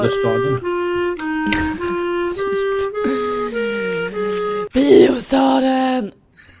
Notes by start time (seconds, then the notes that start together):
0.00 G4
0.61 F4
1.16 D#4
1.77 F4
2.35 G4
2.91 G#4
3.51 A#4
4.12 G#4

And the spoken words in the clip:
Biostaden. Typ. Biostaden!